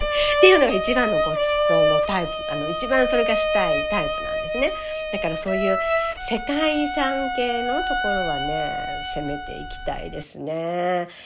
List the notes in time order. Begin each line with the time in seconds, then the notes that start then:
0.00 D5
0.68 D#5
1.36 D5
2.05 D#5
5.46 E5
6.16 F#5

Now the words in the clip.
っていうのが一番のごちそうのタイプ、あの、一番それがしたいタイプなんですね。だからそういう世界遺産系のところはね、攻めていきたいですね。